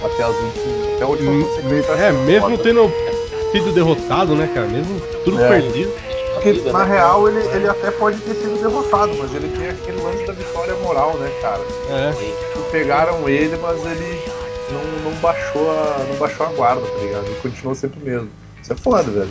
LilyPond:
\new Staff \with { instrumentName = "horn" } { \time 4/4 \tempo 4 = 110 ais'4 gis'4 ais'4 c''4~ | c''8 ais'4. a'4 f'4~ | f'4 ais'2 c''4 | ais'2. gis'4~ |
gis'4 fis'4 ais'4 b'4~ | b'1~ | b'1 | cis''2 b'2 | }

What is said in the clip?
até, as últimas, até a última Hum, consequência. É, mesmo Foda. tendo sido derrotado, né, cara? Mesmo tudo É. perdido. Porque, Vida, na né? real, ele, ele até pode ter sido derrotado, mas ele tem aquele lance da vitória moral, né, cara? É. Tipo, pegaram ele, mas ele não, não, baixou a, não baixou a guarda, tá ligado? Ele continuou sempre o mesmo. Isso é foda, velho.